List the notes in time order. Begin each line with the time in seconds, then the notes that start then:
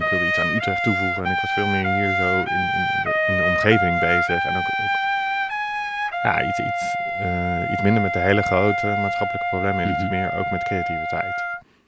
0.00 D#5
0.60 F5
1.24 G5
1.84 F5
2.45 G5
3.05 D#5
3.69 F5
4.28 G5
5.49 G#5
6.11 F5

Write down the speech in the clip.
ik wilde iets aan Utrecht toevoegen en ik was veel meer hier zo in, in, de, in de omgeving bezig en ook, ook ja, iets, iets, uh, iets minder met de hele grote maatschappelijke problemen en mm -hmm. iets meer ook met creativiteit.